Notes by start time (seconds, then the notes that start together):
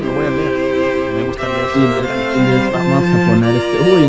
0.00 C3 E4 G4 C5
1.36 C4 G4 C5 E5
1.68 A#3
2.02 A3 C4 F5
2.37 G3
2.71 F3 F4 A5
3.40 A#3 D5 A#5